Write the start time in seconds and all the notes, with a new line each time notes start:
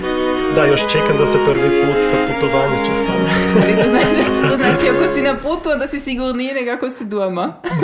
0.00 B3 D#4 F#4 D#5
0.39 A#3
0.76 G#3 G#4 B4
1.13 F#4 A#4
1.52 C#4 F4 G#4 F5
1.92 C4 D#4
2.29 A#3 C#4 A#4
2.66 G#3
3.05 F#3 D#5
3.81 G#3 C4 G#4
4.20 F#4
4.57 C#3 G#3 F4 C#5